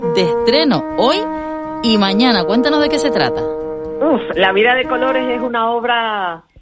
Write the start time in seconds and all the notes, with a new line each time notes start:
0.00 A#3
0.68 D#4
2.04 D#3
4.82 D#4